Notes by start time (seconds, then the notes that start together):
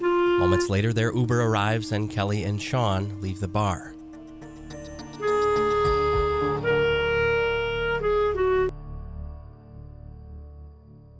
0.00 F4
0.68 D#4
5.19 G#4
6.63 A#4
8.00 G#4
8.34 F#4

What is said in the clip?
Moments later, their Uber arrives and Kelly and Sean leave the bar.